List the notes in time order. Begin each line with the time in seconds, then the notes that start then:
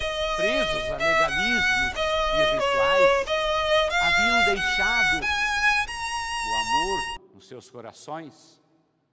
0.00 D#5
0.99 E5
1.27 F#5
1.95 D#5
2.59 C#5
3.26 D#5
3.90 F5
4.56 F#5
5.21 G#5
5.87 A#5